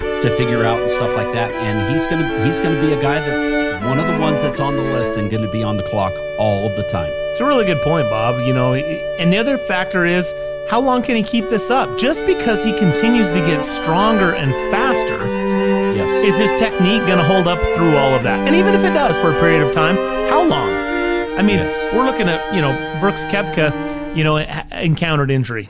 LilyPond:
<<
  \new Staff \with { instrumentName = "violin" } { \time 4/4 \tempo 4 = 79 d''2 g''2 | fis''4 e''8 d''8 cis''4 d''4~ | d''1~ | d''1 |
fis''2 g''4 a''4 | ais''4 a''4 g''4 f''4 | g''2 dis''4 f''4 | g''1 | }
  \new Staff \with { instrumentName = "violin" } { \time 4/4 a'4 b'2 a'4~ | a'4 b'4 a'2~ | a'1~ | a'2. fis'4 |
a'2 d''4 c''4 | b'4 c''4 d''4 c''4 | b'4 d''4 c''4 ais'4~ | ais'1 | }
  \new Staff \with { instrumentName = "viola" } { \time 4/4 fis'2 e'2 | d'4 b4 e'4 fis'4~ | fis'1~ | fis'1 |
d'2. fis'4 | g'2. a'4 | d'4 g'4. gis'8 g'8 f'8 | dis'2. d'4 | }
  \new Staff \with { instrumentName = "cello" } { \time 4/4 d'8 cis'8 b4 e'4 cis'4 | d'4 gis4 a4 d4~ | d1~ | d1~ |
d4 d'8 c'8 b4 a4 | g4 c'4 b4 a4 | g4 b4 c'4 d'4 | dis'2 dis2 | }
>>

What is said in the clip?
to figure out and stuff like that. And he's gonna he's gonna be a guy that's one of the ones that's on the list and gonna be on the clock all the time. It's a really good point, Bob. You know, and the other factor is how long can he keep this up? Just because he continues to get stronger and faster, yes, is his technique going to hold up through all of that? And even if it does for a period of time, how long? I mean, yes. we're looking at you know Brooks Koepka you know, encountered injury.